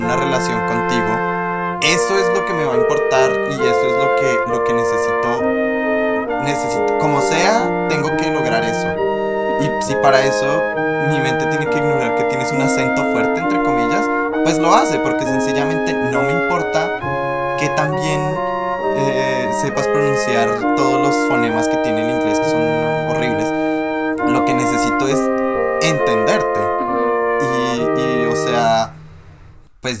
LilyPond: <<
  \new Staff \with { instrumentName = "trumpet" } { \time 4/4 \tempo 4 = 67 c''2 d''4 dis''4 | f''4 d''4 dis''4 f''4~ | f''4 g''4 ais''4 gis''4 | g''4 f''2. |
fis''4 gis''4 f''8 fis''8 gis''4 | ais''2 dis''4 f''4 | g''2. f''4 | dis''2 d''4 dis''4 | }
  \new Staff \with { instrumentName = "horn" } { \time 4/4 a'2 ais'2 | c''4 ais'4. a'8 ais'4~ | ais'2. c''4 | ais'2~ ais'8 a'8 ais'4~ |
ais'4 gis'2 cis''4~ | cis''2 c''4 ais'4~ | ais'1 | c''2 ais'2 | }
  \new Staff \with { instrumentName = "trombone" } { \time 4/4 f'2. g'4 | f'2 dis'4 d'4~ | d'4 dis'2.~ | dis'4 d'4 dis'4 f'4 |
dis'2 cis'8 dis'8 f'4 | fis'8 f'8 dis'4 gis'4 f'4 | dis'2. f'4 | g'4 f'2 g'4 | }
  \new Staff \with { instrumentName = "tuba" } { \time 4/4 f2 ais4 a8 g8 | a4 ais4 c'4 ais8 gis8 | g8 f8 dis8 f8 g4 gis4 | dis4 ais4 c'4 d'4 |
dis'4 c'4 cis'4 cis4 | fis4 g4 gis4 d'4 | dis'4 dis4 dis'4 d'4 | c'8 ais8 a4 ais4 dis4 | }
>>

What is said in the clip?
una relación contigo, eso es lo que me va a importar y eso es lo que, lo que necesito, necesito, como sea, tengo que lograr eso. Y si para eso mi mente tiene que ignorar que tienes un acento fuerte, entre comillas, pues lo hace, porque sencillamente no me importa que también eh, sepas pronunciar todos los fonemas que tiene el inglés, que son horribles. Lo que necesito es entenderte. y, y, o sea, pues